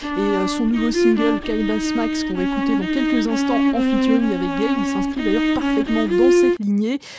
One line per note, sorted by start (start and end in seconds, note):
0.02 0.72 D4
0.73 0.94 D#4
0.94 1.16 F4
1.16 1.39 D4
1.44 2.34 D#4
2.34 2.81 C#4
2.81 3.28 D#4
3.28 3.74 C#4
3.74 4.20 C4
4.20 5.14 C#4
5.18 5.60 D#4
5.60 5.83 C#4
5.87 6.09 D#4
6.09 6.55 F4